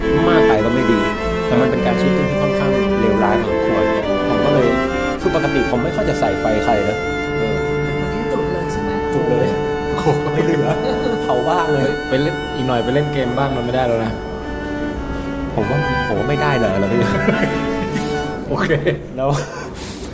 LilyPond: <<
  \new Staff \with { instrumentName = "violin" } { \time 4/4 \tempo 4 = 104 a'4 e''2 d''4~ | d''2 c''4 d''4 | e''8 f''8 g''4 f''2~ | f''2. fis''4~ |
fis''1~ | fis''1~ | fis''2. g''4 | fis''4 e''2 fis''4 | }
  \new Staff \with { instrumentName = "violin" } { \time 4/4 e'4 b'4 c''2~ | c''4 b'4 a'4 g'4~ | g'4 a'2.~ | a'1~ |
a'1~ | a'1~ | a'2. b'4 | fis'4 b'4 a'2 | }
  \new Staff \with { instrumentName = "viola" } { \time 4/4 c'4 e'4 a'2 | g'4. f'8 e'4 d'4 | c'8 d'8 e'4 d'2~ | d'1~ |
d'1~ | d'1~ | d'1~ | d'2 cis'4 a4 | }
  \new Staff \with { instrumentName = "cello" } { \time 4/4 a4 gis4 a4 fis4 | g2 a4 b4 | c'4 cis'4 d'2 | d1~ |
d1~ | d1~ | d4 d'4 cis'4 b4 | a4 g4 a4 d4 | }
>>